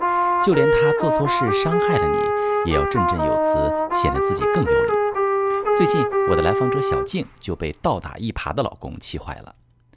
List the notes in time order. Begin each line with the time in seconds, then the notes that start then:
0.00 F4
0.53 A#4
0.99 D#4
1.24 F4
1.46 G4
1.70 G#4
2.71 G4
2.95 F4
3.17 D#4
3.90 F4
4.14 G4
4.40 G#4
4.65 A#4
4.88 G#4
5.14 G4
5.65 G#4
6.11 G4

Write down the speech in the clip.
就连他做错事伤害了你，也要振振有词，显得自己更有理。最近，我的来访者小静就被倒打一耙的老公气坏了。